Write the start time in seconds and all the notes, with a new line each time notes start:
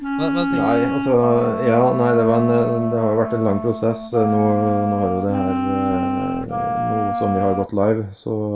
0.00 C#4
1.18 A3
4.11 A#3
5.28 C4
6.48 A#3